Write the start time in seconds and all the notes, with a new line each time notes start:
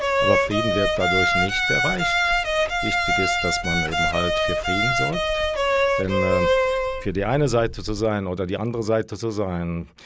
0.00 C#5
0.50 D#5
1.00 F5
1.48 F#5
1.98 F5
2.44 D#5
2.69 F5
3.63 F#5
3.91 F5
4.12 D#5
4.63 F5
5.12 D#5
5.55 C#5
6.08 C5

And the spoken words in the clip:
Aber Frieden wird dadurch nicht erreicht. Wichtig ist, dass man eben halt für Frieden sorgt. Denn äh, für die eine Seite zu sein oder die andere Seite zu sein,